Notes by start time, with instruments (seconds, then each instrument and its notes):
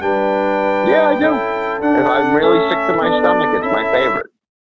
0.00 tuba G3, trombone D4, horn B4, trumpet G5
1.20 tuba C#4, trombone E4, horn A4
1.80 tuba D4, trombone D4, trumpet F#5
2.40 tuba A3, trombone C#4, trumpet E5
3.00 tuba B3, trombone D4, trumpet D5
3.61 tuba C#4, trombone E4, trumpet E5